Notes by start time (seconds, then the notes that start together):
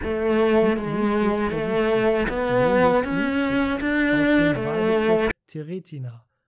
0.03 A3
0.76 G#3
1.51 A3
2.28 B3
3.03 C#4
3.80 D4
4.55 A3